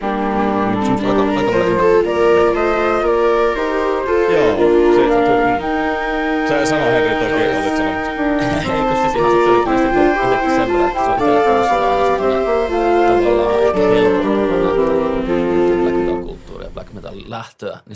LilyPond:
<<
  \new Staff \with { instrumentName = "flute" } { \time 4/4 \tempo 4 = 118 g'4. a'8 ais'4 c''4 | d''4 dis''4 d''4 c''4~ | c''4 ais'4 f''4 g''4~ | g''1~ |
g''4 a''4 ais''4 g''4~ | g''4 a''8 g''8 f''2 | e''4 f''4 d''4. c''8 | ais'2 a'2 | }
  \new Staff \with { instrumentName = "viola" } { \time 4/4 d'2 g'8 ais'4 a'8 | ais'4 c''4 ais'2 | a'4 f'4 ais'2~ | ais'1~ |
ais'4 c''4 d''4 c''4~ | c''2 d''2 | c''2~ c''8 ais'8 a'4 | g'2 f'2 | }
  \new Staff \with { instrumentName = "viola" } { \time 4/4 ais4. c'8 d'4 f'4~ | f'2. g'4 | f'8 dis'8 d'2 dis'4~ | dis'1~ |
dis'2 f'4 e'8 f'8 | g'8 e'8 f'8 g'8 a'4 g'4~ | g'4 f'4. g'8 d'4~ | d'4 c'2. | }
  \new Staff \with { instrumentName = "bassoon" } { \time 4/4 g2. f4 | ais4 a4 ais4 dis'4 | f'4 ais2 dis'4~ | dis'4 dis2 dis'4 |
d'4 c'4 ais4 c'8 d'8 | e'8 c'8 f'8 e'8 d'8 c'8 b4 | c'8 ais8 a4 ais4 fis4 | g8 f8 e4 f2 | }
>>